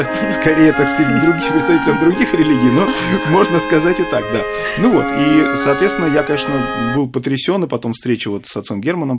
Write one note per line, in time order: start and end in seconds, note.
0.00 0.72 C4
0.00 0.71 D#4
0.00 1.40 G#4
0.00 0.72 D#5
0.71 2.10 C#4
0.71 1.40 C#4
0.71 1.41 F5
1.40 2.09 A#3
1.40 2.10 A#4
1.40 2.11 G5
2.10 4.90 G#3
2.10 4.20 D#4
2.10 4.89 C5
2.10 4.21 G#5
4.21 6.98 G#4
4.21 4.90 D#5
4.90 6.30 C#4
4.90 6.31 C#5
4.90 5.59 F5
5.59 6.26 F#5
6.26 6.98 C4
6.26 6.98 D#5
6.26 6.96 G#5